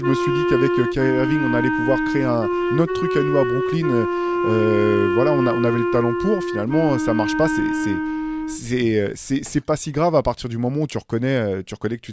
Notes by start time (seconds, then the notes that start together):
0.00 F4
0.96 D#4
2.38 F4
2.84 F#4
3.79 F4
6.67 D#4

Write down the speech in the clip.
Je me suis dit qu'avec euh, Irving on allait pouvoir créer un autre truc à nous à Brooklyn euh, voilà on, avait le talent pour. Finalement ça marche pas. C'est c'est c'est pas si grave à partir du moment où tu reconnais tu reconnais que tu